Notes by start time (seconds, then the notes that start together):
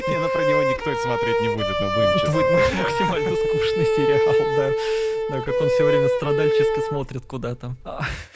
0.00 C5
0.79 A#4
1.58 D5
2.32 C5
2.75 A#4
3.14 A4
5.47 B4
6.22 A4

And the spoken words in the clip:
Не, ну про него никто смотреть не будет, но будем честны. Будет максимально скучный сериал, да, да, как он все время страдальчески смотрит куда-то.